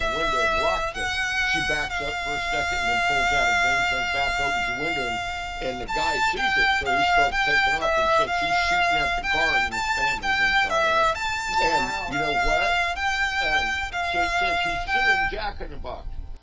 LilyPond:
\new Staff \with { instrumentName = "violin" } { \time 4/4 \tempo 4 = 125 e''2 fis''2 | f''1~ | f''1~ | f''16 a''4 g''4 f''4 g''8.~ |
g''16 e''4 f''2 g''8.~ | g''16 a''4 g''4 e''4 a''8.~ | a''4~ a''16 f''4.~ f''16 g''4~ | g''4 f''2 g''4 | }